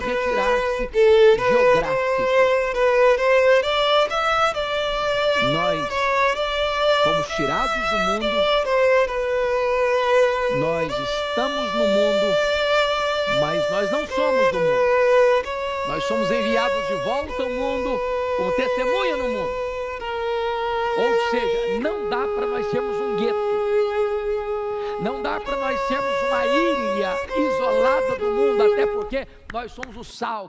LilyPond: \new Staff \with { instrumentName = "violin" } { \time 4/4 \tempo 4 = 66 b'4 a'8 b'8 c''4 b'8 c''8 | d''8 e''8 d''4. cis''8 d''4 | e''4 d''8 c''8 b'2 | d''2.~ d''8 c''8 |
b'4 cis''2 b'4~ | b'2 ais'2 | gis'1 | cis''2 c''4 gis'4 | }